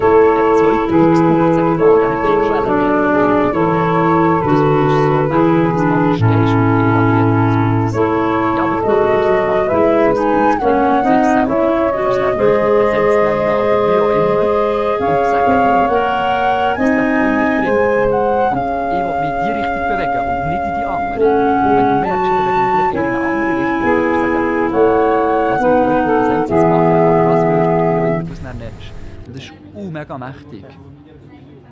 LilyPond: <<
  \new Staff \with { instrumentName = "flute" } { \time 4/4 \tempo 4 = 68 cis''4 b'4 cis''4 d''4 | cis''4 b'2 a'4~ | a'4 cis''4 dis''4 e''8 gis''8 | fis''4 e''8 dis''2~ dis''8~ |
dis''4 f''4 fis''4 gis''4~ | gis''8 fis''8 f''2. | fis''4 a''4 gis''2 | fis''2 e''2 | }
  \new Staff \with { instrumentName = "saxophone" } { \time 4/4 a'4 gis'4 a'4. gis'8 | a'2 gis'4 e'4~ | e'4 a'2 b'4 | cis''8 dis''8 cis''4 c''2~ |
c''4 cis''2 dis''4 | c''4 cis''2.~ | cis''2. gis'4 | cis''4 b'8 a'8 gis'2 | }
  \new Staff \with { instrumentName = "clarinet" } { \time 4/4 e'2. d'4 | e'4 fis'4 e'8 d'8 cis'4~ | cis'4 e'4 fis'4 e'8 dis'8 | cis'8 dis'8 e'8 fis'8 gis'2~ |
gis'2 ais'4 dis'4 | gis'1 | cis'4 fis'4 e'2~ | e'4 dis'4 b2 | }
  \new Staff \with { instrumentName = "tuba" } { \time 4/4 a4 e4 a8 gis8 fis4 | e4 d4 e4 a,4~ | a,4 a4 gis8 fis8 gis4 | ais8 c'8 cis'4 gis2~ |
gis4 cis'8 c'8 ais4 c'4 | gis4 cis'2. | a8 gis8 fis4 cis'4 b4 | a4 b4 e2 | }
>>